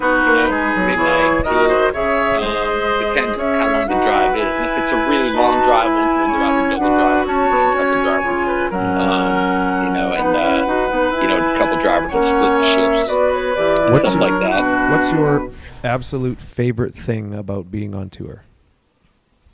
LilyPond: <<
  \new Staff \with { instrumentName = "flute" } { \time 4/4 \tempo 4 = 124 b'2 cis''4 dis''4 | e''4 dis''2 e''4 | fis''4 gis''2 a''4 | gis''2 fis''4 a''4 |
gis''2 fis''2~ | fis''2. gis''4~ | gis''4 fis''4 e''4 d''8 cis''8 | d''4 cis''4 b'2 | }
  \new Staff \with { instrumentName = "oboe" } { \time 4/4 fis'4 gis'2 ais'8 c''8 | cis''4 c''2 cis''4 | b'1~ | b'4 cis''4 b'4 cis''4~ |
cis''4. b'8 ais'2~ | ais'4 b'2.~ | b'4 cis''2 b'4~ | b'4 ais'4 fis'2 | }
  \new Staff \with { instrumentName = "clarinet" } { \time 4/4 dis'2 e'4 fis'4 | gis'1 | fis'4 e'2 fis'4 | e'2 fis'2~ |
fis'4 f'4 cis'2~ | cis'4 dis'8 e'8 fis'8 dis'8 e'4~ | e'4 cis'2 fis'4 | g'8 e'8 cis'8 d'16 e'16 d'2 | }
  \new Staff \with { instrumentName = "bassoon" } { \time 4/4 b8 ais8 gis8 fis8 e4 dis4 | cis4 gis2 cis'4 | dis'4 e'2 dis'4 | e'4 cis'4 d'4 cis'8 b8 |
cis'4 cis4 fis2~ | fis4 b8 cis'8 dis'8 b8 e'4~ | e'4 ais2 b4 | e4 fis4 b,2 | }
>>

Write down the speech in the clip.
You know, midnight to um, depends how long the drive is, and if it's a really long drive, we'll, we'll go out with double drivers. We'll bring a couple drivers. Yeah. Um, you know, and uh, you know, a couple drivers will split the shifts and What's stuff your- like that. What's your f- absolute favorite thing about being on tour?